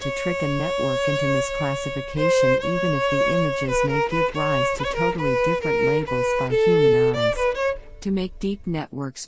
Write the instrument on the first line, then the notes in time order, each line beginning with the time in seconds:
violin
0.00 C#5
2.16 C5
2.60 C#5
3.67 B4
3.88 A#4
4.10 B4
4.34 C#5
4.78 B4 C#5
4.93 A#4
5.18 B4
5.61 A#4
6.06 B4
6.50 A4
7.13 D5
7.35 B4
7.55 C#5